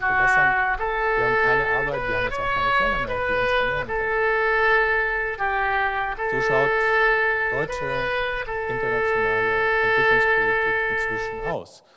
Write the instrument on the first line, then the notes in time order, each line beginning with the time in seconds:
oboe
0.00 F#4
0.78 A4
1.92 B4
2.30 C#5
3.07 B4
3.87 A4
5.38 G4
6.17 A4
7.68 B4
8.47 A4